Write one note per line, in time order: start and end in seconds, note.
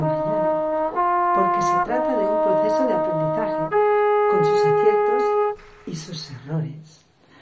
0.00 0.92 D#4
0.94 1.87 F4
1.87 3.71 D#4
3.71 5.56 G#4